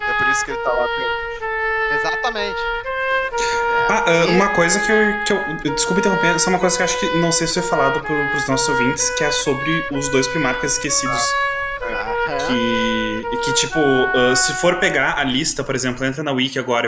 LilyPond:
\new Staff \with { instrumentName = "oboe" } { \time 4/4 \tempo 4 = 127 gis'4 ais'2 a'4~ | a'4 ais'4 c''4 ais'4~ | ais'4 gis'2. | ais'2 b'2 |
ais'4 gis'4 ais'4 b'4 | cis''4 b'2 cis''4~ | cis''4 b'8 ais'8 b'2 | ais'4 fis'2. | }